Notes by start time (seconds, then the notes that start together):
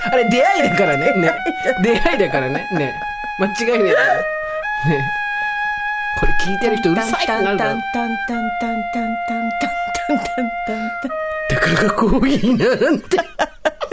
0.00 F5
1.37 F#5
1.86 G#5
3.71 D#5
4.62 G#5
6.46 G5
8.32 F5
11.08 D#5